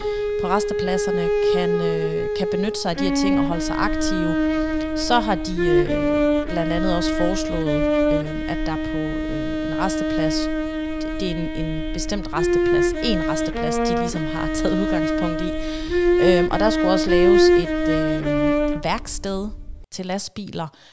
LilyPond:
\new Staff \with { instrumentName = "viola" } { \time 4/4 \tempo 4 = 102 gis'1~ | gis'4 cis'4 dis'2~ | dis'4. f'8 d'4 dis'4~ | dis'4 d'4 dis'2~ |
dis'1~ | dis'4 f'4 dis'4 ais4 | dis'2. f'4 | dis'4 f'4 dis'4 d'4 | }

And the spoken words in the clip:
på restepladserne kan, øh, kan benytte sig af de her ting og holde sig aktive. Så har de øh, blandt andet også foreslået, øh, at der på øh, en resteplads, det, er en, en bestemt resteplads, en resteplads, de ligesom har taget udgangspunkt i. Øhm, og der skulle også laves et øhm, værksted til lastbiler